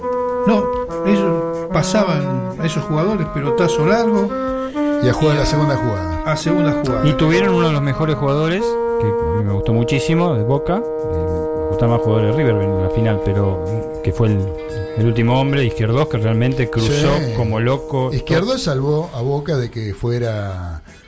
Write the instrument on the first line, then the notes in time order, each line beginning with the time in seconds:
bassoon
0.00 B3
0.87 E3
1.68 F#3
2.58 G#3
3.44 A#3
4.27 C4
4.73 D4
5.15 D#4
6.44 D4
6.86 C4
7.31 A#3
7.71 G#3
8.58 A#3
9.44 D#3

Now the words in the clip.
No, ellos pasaban a esos jugadores pelotazo largo. Y a jugar la segunda jugada. A segunda jugada. Y tuvieron uno de los mejores jugadores, que a mí me gustó muchísimo, de Boca. eh, me me gustaba más jugador de River en la final, pero mm, que fue el, el último hombre, Izquierdos, que realmente cruzó Sí. como loco. Izquierdo salvó a Boca de que fuera